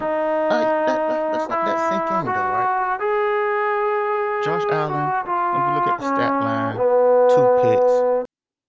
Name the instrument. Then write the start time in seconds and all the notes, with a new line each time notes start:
trombone
0.00 D#4
1.49 E4
2.26 F#4
2.99 G#4
4.88 F#4
5.25 F4
5.99 C#4
6.76 B3